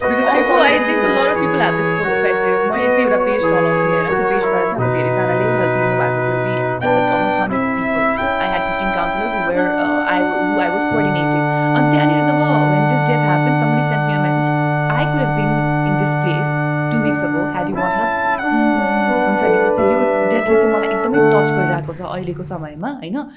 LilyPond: <<
  \new Staff \with { instrumentName = "trumpet" } { \time 4/4 \tempo 4 = 88 dis''2 cis''2 | dis''8 cis''2~ cis''8 b'4~ | b'2 g''4 e''4 | g''2 fis''2~ |
fis''1~ | fis''1~ | fis''2 a''4 fis''4~ | fis''4 e''2 fis''4 | }
  \new Staff \with { instrumentName = "horn" } { \time 4/4 b'2. ais'4 | b'2 ais'4 fis'4~ | fis'2 b'4 a'4~ | a'1~ |
a'1~ | a'1~ | a'1 | b'2 a'2 | }
  \new Staff \with { instrumentName = "trombone" } { \time 4/4 fis'4 gis'2 fis'4~ | fis'4 gis'4 fis'8 e'8 dis'4~ | dis'2 d'4 e'4~ | e'2 d'2~ |
d'1~ | d'1~ | d'2 e'4 d'4~ | d'2 cis'4 a4 | }
  \new Staff \with { instrumentName = "tuba" } { \time 4/4 b8 ais8 gis8 fis8 e4 fis4 | b4 e4 fis4 b,4~ | b,2 b4 c'4 | cis'2 d'2 |
d1~ | d1~ | d4 d'4 cis'4 d'8 cis'8 | b8 a8 g4 a4 d4 | }
>>